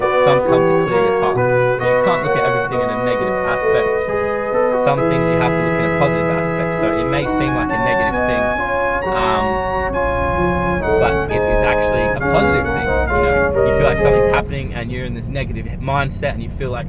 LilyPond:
<<
  \new Staff \with { instrumentName = "trumpet" } { \time 4/4 \tempo 4 = 133 d''4 cis''2 b'4 | dis''8 e''8 fis''4 dis''2~ | dis''2. e''4~ | e''1 |
fis''8 gis''8 a''4 gis''2 | ais''2 gis''2 | fis''4 gis''2 f''4 | fis''4 f''4 dis''2 | }
  \new Staff \with { instrumentName = "horn" } { \time 4/4 fis'4 g'4 fis'2 | b'4 cis''4 b'2~ | b'1~ | b'1~ |
b'4 cis''4 dis''4 cis''4~ | cis''1~ | cis''4 c''2 gis'4 | ais'8 c''8 cis''2 c''4 | }
  \new Staff \with { instrumentName = "trombone" } { \time 4/4 b2 ais4 b4 | fis'1~ | fis'4 gis'4 a'8 fis'8 gis'4~ | gis'1 |
fis'2. f'4 | fis'2 f'2 | dis'8 cis'8 dis'2 cis'4~ | cis'8 dis'8 f'8 cis'8 ais'4 gis'4 | }
  \new Staff \with { instrumentName = "tuba" } { \time 4/4 b4 e4 fis4 b,4 | b4 ais4 b4 fis4 | a4 gis4 b4 e4~ | e2. e'4 |
dis'4 cis'4 b4 cis'4 | fis2 cis'4 f4 | a4 gis2 cis'8 b8 | ais4 gis4 g4 gis4 | }
>>